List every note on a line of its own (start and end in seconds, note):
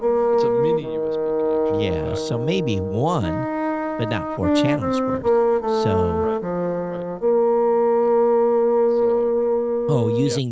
0.00 0.80 A#3
0.80 3.20 D#3
3.20 4.40 D#4
4.40 4.79 D4
4.79 5.19 C4
5.22 5.60 A#3
5.60 6.40 A3
6.41 7.20 F3
7.20 10.39 A#3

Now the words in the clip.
It's a mini USB connection. Yeah, so maybe one, but not four channels worth. So right, right. So oh, using yeah.